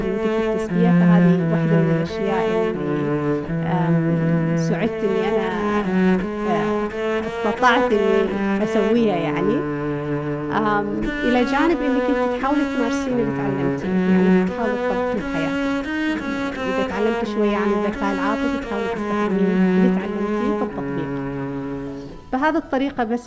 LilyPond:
\new Staff \with { instrumentName = "cello" } { \time 4/4 \tempo 4 = 87 a4 f4 e4 a4 | d4 e2 a4 | gis8 fis8 gis4 a8 ais8 b8 a8 | g8 a8 d2. |
d'8 cis'8 b4 cis'4 cis4 | fis4 b4 cis'4 dis'8 cis'8 | c'8 ais8 gis4 cis'4 ais8 gis8 | fis4 gis4 cis2 | }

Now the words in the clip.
اللي ممكن تكتسبيها فهذه واحدة من الأشياء اللي سعدت أني أنا استطعت إني أسويها يعني. إلى جانب إنك أنت تحاولي تمارسين اللي تعلمتيه يعني تحاولي تطبقيه في حياتك. آه، إذا تعلمت شوية عن الذكاء العاطفي تحاولي تستخدمين اللي تعلمتيه في التطبيق. بهذه الطريقة بس